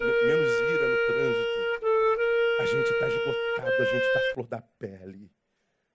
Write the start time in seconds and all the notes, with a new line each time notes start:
0.00 A#4
1.81 A4
2.17 A#4
3.62 C5